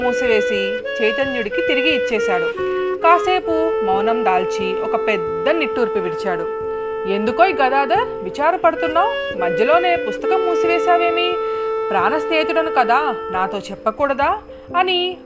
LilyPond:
\new Staff \with { instrumentName = "clarinet" } { \time 4/4 \tempo 4 = 141 b'2 cis''4. b'8~ | b'4 ais'4 fis'4 gis'4 | a'1~ | a'1~ |
a'1~ | a'8 b'8 cis''4 b'2 | a'1~ | a'1 | }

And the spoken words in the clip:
మూసివేసి చైతన్యుడికి తిరిగి ఇచ్చేశాడు. కాసేపు మౌనం దాల్చి ఒక పెద్ద నిట్టూర్పు విడిచాడు. ఎందుకో ఈ గదాధర్ విచారపడుతున్నావు? మధ్యలోనే పుస్తకం మూసివేశావేమి? ప్రాణ స్నేహితుడను కదా నాతో చెప్పకూడదా? అని